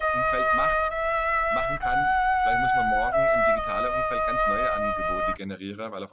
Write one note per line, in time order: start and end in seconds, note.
0.00 0.90 D#5
0.90 1.79 E5
1.80 3.12 F#5
3.12 3.56 E5
3.56 5.35 D#5